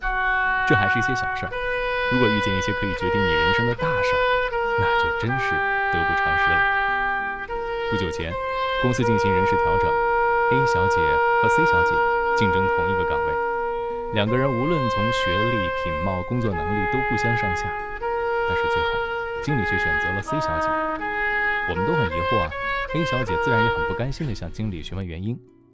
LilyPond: \new Staff \with { instrumentName = "oboe" } { \time 4/4 \tempo 4 = 80 fis'2 b'2 | ais'4 b'4 ais'4 g'4~ | g'2 ais'4 c''4 | ais'1~ |
ais'2. c''4~ | c''2 gis'2 | ais'2 gis'4 dis'4 | gis'4 ais'8 c''8 cis''8 c''8 ais'4 | }